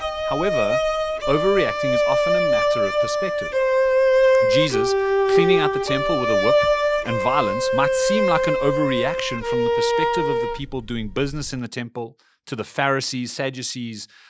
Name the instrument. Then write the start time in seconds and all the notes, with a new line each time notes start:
violin
0.00 D#5
1.20 D5
3.52 C5
4.71 G4
5.87 D5
7.06 C5
9.41 A#4